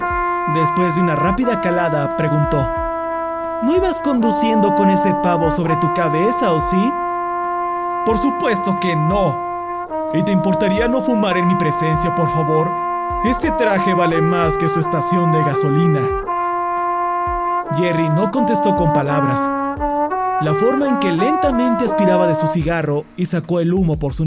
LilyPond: \new Staff \with { instrumentName = "trombone" } { \time 4/4 \tempo 4 = 85 f'2 e'2~ | e'2 d'2 | f'1~ | f'2 dis'2 |
f'2. dis'8 f'8 | g'4 f'4 g'4 f'4~ | f'4 e'4 d'4 cis'4 | d'8 fis'8 g'8 cis'8 fis'8 e'8 dis'4 | }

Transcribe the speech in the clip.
Después de una rápida calada, preguntó, ¿No ibas conduciendo con ese pavo sobre tu cabeza o sí? Por supuesto que no. ¿Y te importaría no fumar en mi presencia, por favor? Este traje vale más que su estación de gasolina. Jerry no contestó con palabras. La forma en que lentamente aspiraba de su cigarro y sacó el humo por su